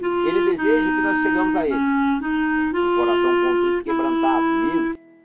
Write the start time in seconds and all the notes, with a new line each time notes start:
0.00 F4
0.55 D#4
1.67 C#4
2.20 D#4
2.72 F4
3.85 E4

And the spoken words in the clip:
Ele deseja que nós chegamos a Ele. Um coração contrito e quebrantado, humilde,